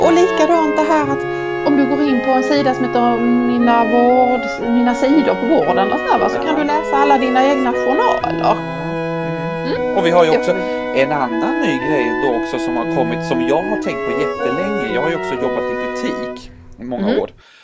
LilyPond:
<<
  \new Staff \with { instrumentName = "trumpet" } { \time 4/4 \tempo 4 = 117 cis''4 c''4 cis''2 | dis''4 cis''2 dis''4 | f''4 fis''2 dis''4~ | dis''8 e''16 fis''16 e''2 dis''4 |
gis''2. fis''4~ | fis''2 gis''4 a''4 | gis''2. e''4 | fis''4. e''8 dis''2 | }
  \new Staff \with { instrumentName = "violin" } { \time 4/4 a'4 gis'2.~ | gis'1~ | gis'4 ais'2 fis'4~ | fis'4 b'4 cis''4 b'4~ |
b'1~ | b'1~ | b'2. cis''4~ | cis''4 b'8 ais'8 b'2 | }
  \new Staff \with { instrumentName = "horn" } { \time 4/4 fis'8 e'8 dis'4 f'2 | c'4 f'2 dis'4 | cis'2. b4 | cis'4 gis'4 fis'2 |
e'2. dis'4~ | dis'2 e'4 fis'4 | e'2~ e'8 fis'8 gis'4 | cis'4 fis'2. | }
  \new Staff \with { instrumentName = "tuba" } { \time 4/4 fis4 gis4 cis2 | gis4 cis2 c'4 | cis'4 ais4 fis4 b4 | ais4 gis4 ais4 b4 |
e2. b4~ | b2 e'4 dis'4 | e'4 e4 e'8 dis'8 cis'8 b8 | ais8 gis8 fis4 b2 | }
>>